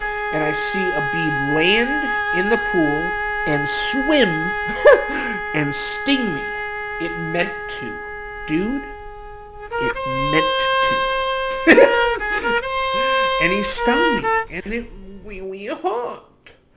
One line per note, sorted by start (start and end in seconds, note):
0.00 9.70 G#4
9.70 9.93 A#4
9.95 11.73 C5
11.73 12.18 A#4
12.19 12.41 G#4
12.42 12.61 A#4
12.61 13.74 C5
13.77 14.22 A#4
14.22 14.45 A4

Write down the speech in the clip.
and I see a bee land in the pool and swim and sting me. It meant to, dude. It meant to. and he stung me, and it we we hurt.